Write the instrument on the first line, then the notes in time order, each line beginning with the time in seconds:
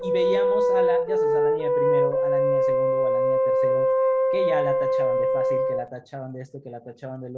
horn
0.00 B4
1.07 A4
1.59 B4
2.11 C5